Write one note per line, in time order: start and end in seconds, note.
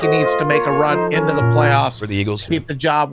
0.00 0.45 A3
0.00 0.23 F#4
0.00 0.42 C5
0.00 0.45 D#5
0.23 0.90 F4
0.42 0.87 A#4
0.42 0.88 C#5
0.49 0.88 A#3
0.88 1.32 F3
0.88 1.11 D#4
0.88 1.35 A4
0.88 1.11 C5
1.11 1.78 C#4
1.11 1.81 A#4
1.37 1.84 A#2
1.37 1.82 F4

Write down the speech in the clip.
he needs to make a run into the playoffs For the Eagles. keep the job